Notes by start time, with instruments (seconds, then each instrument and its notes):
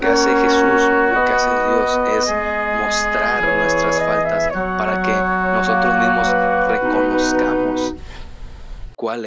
0.00 bassoon A#3, clarinet C#4, oboe F#4, flute C#5
1.13 clarinet B3, bassoon B3, flute D#5
2.26 bassoon G#3, oboe G#4
3.38 bassoon E3, flute C#5
3.98 flute D#5
4.25 flute E5
4.49 bassoon F#3, oboe F#4, flute C#5
5.64 clarinet A#3
6.25 flute B4
6.79 bassoon B2, clarinet D#4